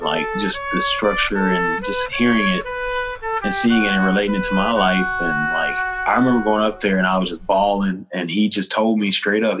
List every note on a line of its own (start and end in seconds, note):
0.00 0.53 A4
0.53 1.02 C#5
1.02 1.29 D5
1.34 1.81 A4
1.81 2.08 B4
2.12 2.64 C#5
2.64 3.17 B4
3.21 3.41 A4
3.41 3.67 G4
3.68 4.21 F#4
4.27 4.74 B4
4.74 6.87 F#4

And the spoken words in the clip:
Like just the structure and just hearing it and seeing it and relating it to my life and like I remember going up there and I was just bawling, and he just told me straight up.